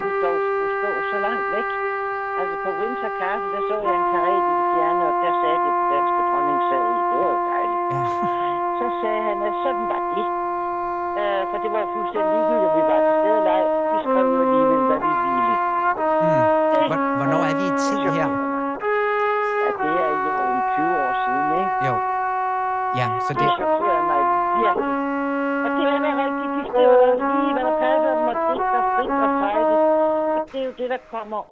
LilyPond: \new Staff \with { instrumentName = "trombone" } { \time 4/4 \tempo 4 = 63 g'1 | f'1~ | f'1~ | f'8. dis'2 c'4 f'16~ |
f'8. dis'4 cis'2 gis'16~ | gis'8. fis'2.~ fis'16~ | fis'8 f'16 dis'16 f'4 cis'2 | b8 cis'8 dis'8. e'16 fis'8 cis'8 dis'4 | }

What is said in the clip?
vi dog skulle stå så langt væk. Altså på Windsor Castle, der så jeg en karet i det fjerne, og der sagde de, at den danske dronning sad i. Det var jo dejligt. ja. Så sagde han, at sådan var det. Øh, for det var jo fuldstændig ligegyldigt, om vi var til stede eller ej. Vi skrev jo alligevel, hvad vi ville. Mm. Det, Hvor, hvornår er vi i det tid her? chokerede Mig. Ja, det er jo en 20 år siden, ikke? Jo. Ja, så det, det, det chokerede mig virkelig. Og det er da rigtigt. De skriver da også lige, hvad der passer dem, og digter frit og fejligt. Og det er jo det, der kommer